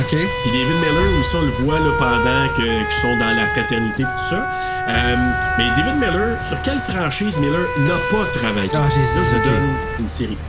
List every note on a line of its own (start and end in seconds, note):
0.00 1.64 B4
1.68 2.66 A#4
2.66 4.00 G#4
4.00 7.32 F#4
7.32 8.65 B4
8.67 10.00 A4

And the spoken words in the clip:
OK. Puis David Miller aussi, on le voit là, pendant que- qu'ils sont dans la fraternité et tout ça. Euh, mais David Miller, sur quelle franchise Miller n'a pas travaillé? Ah, j'ai Là, je vous donne une série.